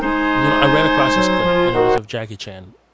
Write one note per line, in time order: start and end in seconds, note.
0.00 1.14 G#3
0.00 1.42 D#4
0.00 1.98 C5
0.00 1.72 G#5
1.14 1.42 F#3
1.42 1.70 F3
1.42 1.72 F4
1.72 1.98 D#3
1.72 1.98 F#4
1.72 1.98 F#5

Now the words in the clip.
you know, I ran across this clip and it was of Jackie Chan